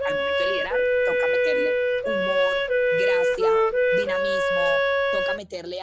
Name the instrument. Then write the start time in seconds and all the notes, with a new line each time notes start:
clarinet
0.00 C#5
0.70 B4
2.03 C#5
2.68 B4
3.38 A4
3.72 B4
4.06 C#5